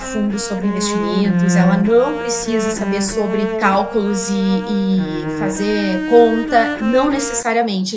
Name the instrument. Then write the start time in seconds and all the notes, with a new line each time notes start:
cello
0.00 C4
0.32 A#3
0.62 G#3
1.23 F3
1.86 A#3
2.46 A3
2.78 G3
3.11 A3
3.74 A#3
4.97 D#3
5.55 D#4
6.48 D4
6.79 C4
7.12 A#3